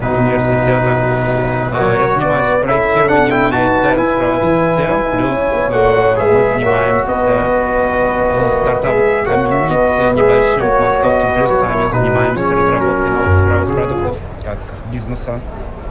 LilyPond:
<<
  \new Staff \with { instrumentName = "trumpet" } { \time 4/4 \tempo 4 = 136 b'1 | cis''4 d''4 e''4 fis''8 g''8 | a''4 gis''2.~ | gis''4 fis''4 e''2 |
dis''1 | e''4 fis''8 e''8 dis''4 e''4 | cis''4 dis''4 cis''4 b'4 | cis''4 ais'2 gis'4 | }
  \new Staff \with { instrumentName = "horn" } { \time 4/4 fis'1 | ais'4 b'4 a'2 | b'1 | cis''2 b'4 cis''4 |
b'1~ | b'4 cis''4 b'2 | cis''4. b'4 ais'8 fis'4 | gis'4 fis'2~ fis'8 f'8 | }
  \new Staff \with { instrumentName = "trombone" } { \time 4/4 dis'1 | fis'2 e'4 d'8 e'8 | fis'4 e'2.~ | e'4 fis'4 gis'4 fis'4~ |
fis'1 | gis'4 fis'2 gis'4 | fis'2~ fis'8 e'8 dis'4 | cis'2.~ cis'8. b16 | }
  \new Staff \with { instrumentName = "tuba" } { \time 4/4 b,1 | fis4 b4 cis'4 d'4 | dis'4 e'4 e4 e'8 dis'8 | cis'8 b8 a4 gis4 ais4 |
b2. ais4 | gis4 ais4 b4 gis4 | ais4 b4 fis4 b,4 | f4 fis4 fis,4 cis4 | }
>>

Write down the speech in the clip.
университетах. Э, я занимаюсь проектированием и дизайном цифровых систем, плюс э, мы занимаемся стартап-комьюнити небольшим московским, плюс сами занимаемся разработкой новых цифровых продуктов как бизнеса.